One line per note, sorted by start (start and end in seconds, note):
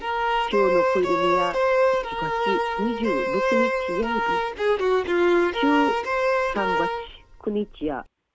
0.00 0.50 A#4
0.51 1.01 C5
1.03 1.53 C#5
1.53 2.03 C5
2.03 3.03 A#4
3.03 4.02 C5
4.02 4.52 A#4
4.57 4.79 G#4
4.79 5.04 F#4
5.07 5.53 F4
5.53 6.03 A#4
6.04 6.55 C5
6.55 7.06 A#4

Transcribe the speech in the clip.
中のくゆみや 1月26日やいび。中 3月 9日や